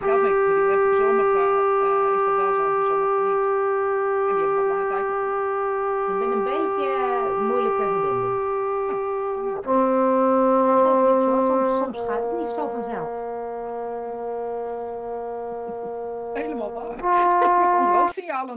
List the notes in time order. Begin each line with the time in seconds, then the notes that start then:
0.01 G4
9.63 C4
11.89 A#3
16.99 F4